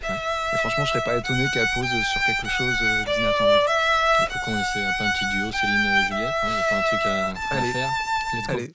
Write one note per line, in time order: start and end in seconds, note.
0.03 1.23 E5
1.23 1.82 F#5
1.82 2.43 G5
2.44 3.05 F#5
3.06 3.67 D5
3.67 4.28 E5
4.29 5.52 F#5
5.52 6.11 G5
6.11 7.33 E5
7.35 8.57 A5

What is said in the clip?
Ouais. Et franchement, je serais pas étonné qu'elle pose sur quelque chose euh, d'inattendu. Et pourquoi on essaie pas un petit duo Céline-Juliette Non, il n'y a pas un truc à, à Allez. faire? Let's go. Allez.